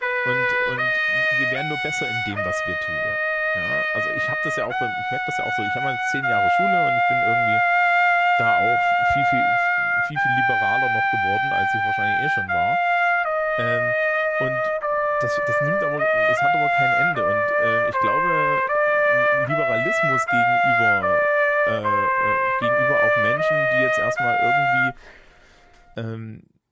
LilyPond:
\new Staff \with { instrumentName = "trumpet" } { \time 4/4 \tempo 4 = 77 b'4 dis''4 fis''4 dis''4~ | dis''2 fis''2 | f''1~ | f''4 g''2. |
f''4 dis''2 d''4~ | d''8 dis''8 f''4 d''4 c''4 | d''4 e''4 f''4 d''4 | c''4 d''4 dis''4 f''4 | }